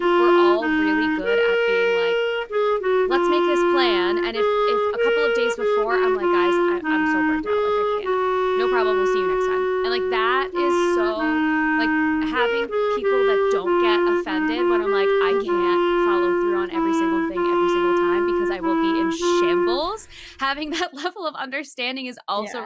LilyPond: \new Staff \with { instrumentName = "clarinet" } { \time 4/4 \tempo 4 = 97 f'4 dis'4 ais'2 | gis'8 fis'8 f'2 gis'4 | ais'4 gis'8 fis'8 f'4 dis'4 | gis'4 fis'2.~ |
fis'4 f'4 dis'2 | ais'8 gis'8 g'4 f'4 dis'8 f'8 | g'4 f'2 e'4 | f'2 e'4 f'4 | }